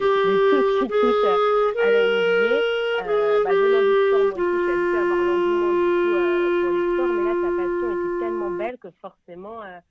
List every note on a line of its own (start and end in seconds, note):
0.00 0.87 G4
0.89 1.74 G#4
1.74 3.04 A#4
3.04 3.46 G#4
3.46 4.33 G4
4.35 8.70 F4